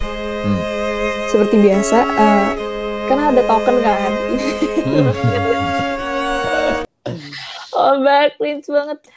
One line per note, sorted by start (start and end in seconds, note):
0.00 1.72 G#3
0.00 5.99 G#4
0.00 1.70 C5
0.00 1.71 D#5
1.70 2.58 C#4
1.70 2.56 C#5
1.70 2.56 E5
2.56 5.13 G#3
2.56 5.12 C5
2.56 5.13 D#5
5.12 5.99 C#4
5.12 6.84 C#5
5.12 5.98 F5
5.98 6.85 A#3
5.98 6.41 C#4
5.98 6.83 F#5
6.45 6.85 D#4